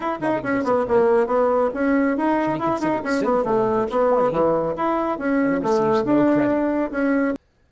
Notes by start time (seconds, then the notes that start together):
0.00 E4
0.20 D#4
0.42 C#4
0.64 B3
0.88 A#3
1.27 B3
1.74 C#4
2.17 D#4
2.58 E4
2.80 D#4
3.03 C#4
3.23 B3
3.44 A3
3.90 B3
4.31 E3
4.76 E4
5.18 C#4
5.62 A3
6.04 D4
6.91 C#4